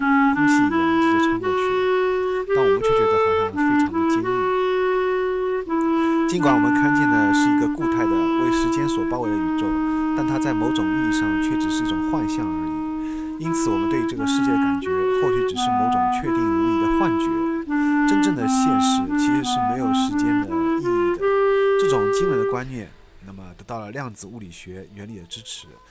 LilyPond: \new Staff \with { instrumentName = "clarinet" } { \time 4/4 \tempo 4 = 85 cis'8 d'8 e'4 fis'4. g'8 | a'4 d'8 e'8 fis'2 | e'4 d'2 e'4~ | e'4 dis'2.~ |
dis'2. e'4 | cis'4 fis'4 b4 e'4~ | e'4 d'4 c'4 d'8 b8 | c'8 d'8 e'8 f'8 g'2 | }